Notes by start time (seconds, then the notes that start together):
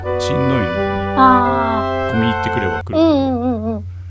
0.00 B3 F#4 B4 D5
0.72 G3 G4
1.42 C4 C5 E5
2.12 A3 A4 F#5